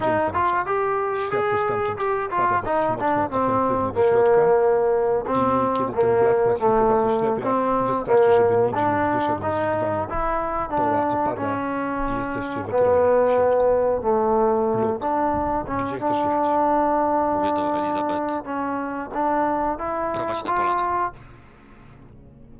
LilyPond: \new Staff \with { instrumentName = "trombone" } { \time 4/4 \tempo 4 = 91 dis'8 f'8 g'4 gis'4 g'8 f'8 | dis'8 d'8 c'4 ais2 | c'4 ais4 a4~ a16 c'8.~ | c'16 ais4 d'4 dis'4 e'8.~ |
e'16 d'4 cis'2 b8.~ | b4~ b16 a4. d'4 cis'16~ | cis'16 d'2.~ d'8. | cis'4 d'4 e'4 f'4 | }